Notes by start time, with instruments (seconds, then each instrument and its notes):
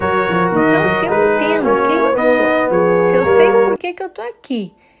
0.00 tuba F#3, trombone F#4, horn A#4, trumpet C#5
0.29 tuba F3
0.51 tuba D#3, trumpet D#5
0.83 tuba F#3
1.06 tuba G#3, trombone D#4, trumpet B4
1.34 horn G#4
1.61 tuba A#3, trombone C#4, horn F#4, trumpet C#5
1.89 horn E4
2.13 trombone B3, tuba B3, horn D#4, trumpet D#5
2.69 tuba F3, horn G#4, trumpet C#5
3.23 tuba G3, trombone A#3, horn A#4